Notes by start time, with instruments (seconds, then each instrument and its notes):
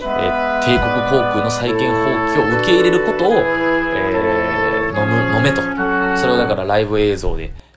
0.00 bassoon G#3, clarinet B3, oboe B4, flute E5
0.80 flute D5
1.64 bassoon A3, clarinet E4, oboe A4, flute C#5
2.47 bassoon D3, clarinet F#4, flute B4
3.29 bassoon E3, clarinet E4, oboe G#4
4.12 bassoon A2, oboe A4, flute C#5
4.93 bassoon F3, clarinet C#4, oboe G#4
5.76 bassoon F#3, oboe F#4, flute A4